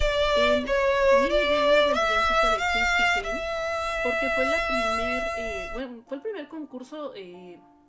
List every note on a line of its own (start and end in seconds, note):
0.00 0.64 D5
0.67 1.29 C#5
1.29 1.94 D5
1.94 2.58 E5
2.58 3.22 F5
3.23 5.80 E5